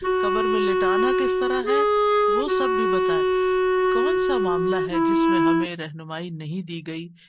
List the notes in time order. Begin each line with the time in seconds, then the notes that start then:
0.01 F#4
1.63 G#4
2.45 F#4
4.90 E4